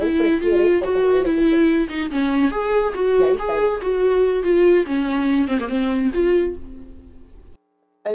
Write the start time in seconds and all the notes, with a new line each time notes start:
0.00 E4
0.40 F4
0.83 F#4
1.24 E4
1.89 D#4
2.10 C#4
2.51 G#4
2.94 F#4
3.38 G#4
3.81 F#4
4.43 F4
4.86 C#4
5.48 C4
5.59 A#3
5.69 C4
6.13 F4